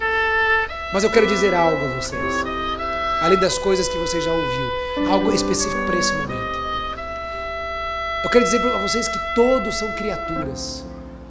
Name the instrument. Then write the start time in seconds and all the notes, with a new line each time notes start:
oboe
0.00 A4
0.68 E5
2.11 C#5
2.44 D#5
2.78 E5
3.47 B4
5.58 C#5
6.28 D#5
6.96 E5